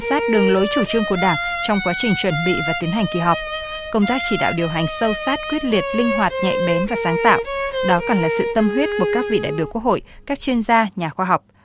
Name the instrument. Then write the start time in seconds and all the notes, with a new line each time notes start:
violin
0.00 A#4
0.56 D5
0.85 D#5
1.14 F5
1.70 F#5
2.29 F5
2.82 D#5
4.01 F5
4.57 D#5
5.71 C#5
6.29 C5
6.87 A#4
7.44 C#5
7.71 C5
7.98 A#4
8.57 G#4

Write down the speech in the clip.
sát đường lối chủ trương của Đảng trong quá trình chuẩn bị và tiến hành kỳ họp. Công tác chỉ đạo điều hành sâu sát, quyết liệt, linh hoạt, nhạy bén và sáng tạo. Đó còn là sự tâm huyết của các vị đại biểu Quốc hội, các chuyên gia, nhà khoa học,